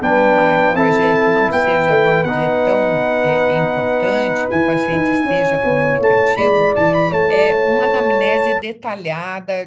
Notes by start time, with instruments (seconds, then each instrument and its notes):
0.00 tuba B3, trombone D4, horn B4, trumpet G5
0.74 tuba C4, trombone E4, horn A4, trumpet A5
1.50 tuba B3, horn B4, trumpet G5
1.89 tuba A3
2.23 tuba B3, trombone D#4, trumpet F#5
4.50 tuba E4, trombone E4, trumpet G#5
4.91 tuba D#4
5.23 tuba C#4, horn C#5
5.64 tuba B3
5.99 tuba A3, trumpet A5
6.36 tuba G#3, horn D5, trumpet B5
6.75 tuba E3, trumpet A5
6.93 trumpet B5
7.10 tuba A3, horn C#5, trumpet A5
7.30 horn D5
7.49 horn C#5